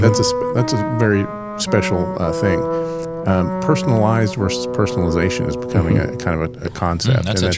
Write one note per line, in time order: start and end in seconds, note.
0.00 0.55 B3
0.55 1.09 D#4
1.10 1.64 G#3
1.64 2.19 F#3
2.19 3.26 E3
3.26 4.35 F#3
4.35 6.54 B2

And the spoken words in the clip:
that's a that's a very special uh, thing. Um, personalized versus personalization is becoming a kind of a, a concept, Mm, and that